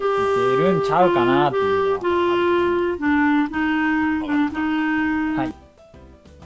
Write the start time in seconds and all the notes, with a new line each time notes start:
0.00 G4
0.98 F4
1.50 G4
2.00 F4
2.98 D4
3.50 D#4
4.24 D4
4.51 D#4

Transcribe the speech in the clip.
見てるんちゃうかなっていうのはあるけどね。あ分かった。はい。